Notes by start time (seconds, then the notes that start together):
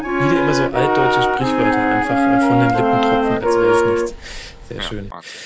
0.00 C#4 F4 C#5 G#5
0.35 B4
0.71 D#4 F#4 A#4 F#5
1.37 C4 D#4 G#4 G#5
1.71 F#5
2.02 C#4 F5
2.10 C#4
2.41 A#4
2.72 A3 C4 C5
3.23 D#5
3.40 A#3 F4 A#4 C#5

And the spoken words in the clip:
Wieder immer so altdeutsche Sprichwörter, einfach äh, von den Lippen tropfen, als wäre es nichts. Sehr Ja, schön.